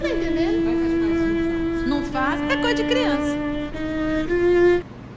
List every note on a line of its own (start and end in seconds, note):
0.00 2.11 E4
2.11 3.72 D4
3.74 4.27 D#4
4.28 4.81 F4